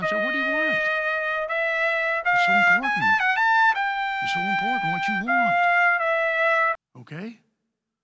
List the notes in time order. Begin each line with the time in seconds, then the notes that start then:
0.01 D#5
1.48 E5
2.24 F5
2.82 G#5
3.01 A5
3.19 F#5
3.36 A5
3.74 G5
5.26 F5
5.99 E5